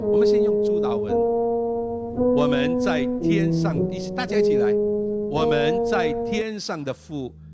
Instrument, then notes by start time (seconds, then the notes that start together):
tuba
0.00 G#3
1.08 A#3
2.16 B3
3.20 E3
3.76 F#3
4.28 G#3
5.37 A#3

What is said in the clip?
我们先用主导文，我们在天上一起，大家一起来，我们在天上的父。